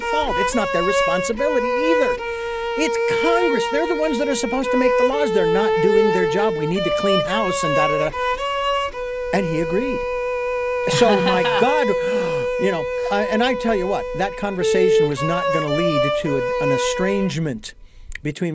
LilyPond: \new Staff \with { instrumentName = "violin" } { \time 4/4 \tempo 4 = 111 ais'8 b'8 cis''4. b'4. | ais'1~ | ais'8 b'4 a'2~ a'8~ | a'8 d''4 cis''4. b'8 cis''8~ |
cis''8 b'2.~ b'8~ | b'1~ | b'2. a'4 | cis''4 d''4 b'2 | }